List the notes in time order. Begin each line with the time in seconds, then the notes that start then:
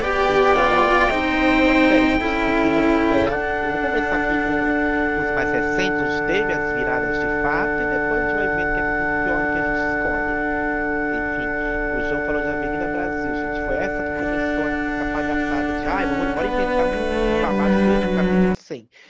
0.00 B3 G4 D5 G5
0.55 F4
1.10 C4 D#4 C5
2.19 C#4 E4 A4
3.28 D4 F#5
5.46 D3
14.19 D4
15.85 C#4
16.36 B3 B4
16.93 A3
17.47 G3
18.02 F#3